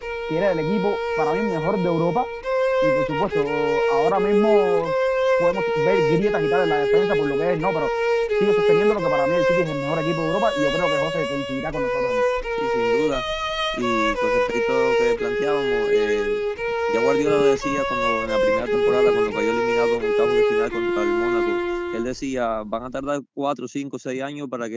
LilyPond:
\new Staff \with { instrumentName = "violin" } { \time 4/4 \tempo 4 = 87 ais'2.~ ais'8 c''8~ | c''8 ais'16 gis'16 ais'4 gis'4 c''4 | ais'4 gis'2 ais'4 | gis'4 c''4 cis''2~ |
cis''4 b'4 ais'4 dis''4 | cis''8 b'8 ais'4 gis'2 | ais'4 gis'8 cis''4 c''8 gis'4 | ais'4 gis'4 f'2 | }